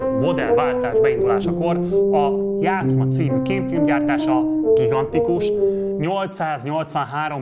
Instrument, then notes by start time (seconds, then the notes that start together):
tuba
0.00 C4
0.48 B3
0.91 A3
1.17 G3
1.44 F3
1.89 G3
2.81 C3
3.28 C4
3.74 D4
4.18 D#4
4.63 A3
5.13 A#3
5.35 G#3
5.57 G3